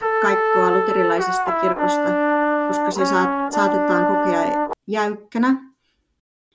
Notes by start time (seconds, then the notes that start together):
0.01 A4
1.18 F#4
1.47 E4
1.77 D4
2.97 C#4
3.52 D4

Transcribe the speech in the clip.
kaikkoa luterilaisesta kirkosta, koska se saatetaan kokea jäykkänä.